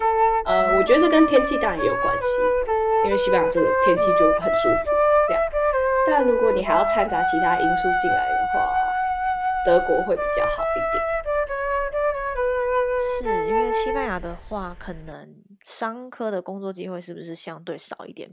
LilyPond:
\new Staff \with { instrumentName = "flute" } { \time 4/4 \tempo 4 = 136 a'4 e''4 d''2 | cis''4 b'4 a'4 b'4 | c''4 d''4 e''4 d''4 | e''8 d''8 c''4 b'4 e''4 |
fis''1~ | fis''2. d''4 | e''4. d''8 cis''4 d''8 cis''8 | b'2 a'2 | }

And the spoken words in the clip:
呃，我觉得这跟天气当然也有关系。因为西班牙这个天气就很舒服，这样。但如果你还要掺杂其他因素进来的话，德国会比较好一点。是因为西班牙的话，可能商科的工作机会是不是相对少一点？